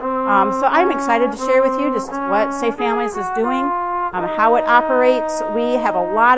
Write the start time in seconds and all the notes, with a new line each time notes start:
0.00 C4
0.69 C#4
1.37 C4
2.10 C#4
2.78 G#4
3.13 F#4
3.43 F4
4.19 D#4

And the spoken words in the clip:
Um, so I'm excited to share with you just what Safe Families is doing, um, how it operates. We have a lot